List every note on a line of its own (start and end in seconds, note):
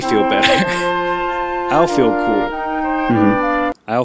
0.00 0.61 C4
0.00 0.62 E4
0.00 1.88 C5
0.00 0.62 G5
0.61 1.23 F3
0.61 2.50 F4
0.61 1.86 A5
1.25 1.88 F4
1.86 2.49 D4
1.86 2.82 A#4
1.86 2.49 F5
2.49 3.12 D#4
2.49 3.13 D#4
2.49 3.41 G5
2.83 3.14 C5
3.12 3.72 B3
3.12 3.72 D4
3.12 3.72 D5
3.41 3.72 F5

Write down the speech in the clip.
feel better. I'll feel cool. Mm-hmm. I'll